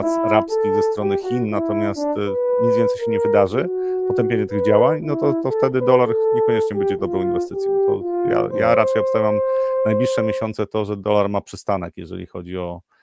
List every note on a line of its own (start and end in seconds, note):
0.01 0.48 E4
0.48 0.98 A4
1.00 1.23 G4
1.23 1.48 F#4
1.50 1.95 E4
1.95 2.20 D4
2.24 2.98 B4
2.98 3.48 A#4
3.50 4.49 F#4
4.49 4.99 B4
5.02 5.47 E4
5.47 5.72 A4
5.77 6.02 B4
6.02 6.73 A4
6.73 6.98 G4
6.99 7.49 F4
7.51 7.99 G4
7.99 8.49 F4
8.49 10.49 C5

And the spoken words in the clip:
arabskich, ze strony Chin, natomiast e, nic więcej się nie wydarzy, potępienie tych działań, no to, to wtedy dolar niekoniecznie będzie dobrą inwestycją. To ja, ja mhm. raczej obstawiam najbliższe miesiące to, że dolar ma przystanek, jeżeli chodzi o